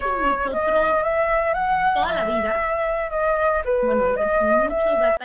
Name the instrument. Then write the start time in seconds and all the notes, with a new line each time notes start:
flute
0.00 C#5
0.51 D#5
1.03 E5
1.53 F#5
2.07 E5
3.10 D#5
3.64 B4
4.16 D#5
4.69 E5